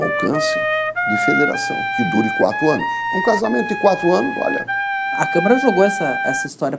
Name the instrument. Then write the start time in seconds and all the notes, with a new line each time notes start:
trumpet
0.00 D5
0.32 D#5
0.95 F5
1.52 G5
2.49 G#5
2.78 A#5
3.43 G#5
4.66 G5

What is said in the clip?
alcancem de federação, que dure quatro anos. Um casamento de quatro anos, olha. A Câmara jogou essa, essa história